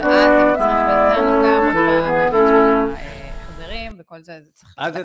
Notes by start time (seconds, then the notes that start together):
0.00 B3 D4 F#4 D5
0.54 G#3 B3 E4 E5
0.86 D5
1.14 A3 C#4 C#5
1.44 A4
1.59 D4
1.72 E3 E4 B4
2.04 B3 G#4
2.30 A3 C#4 E4 A4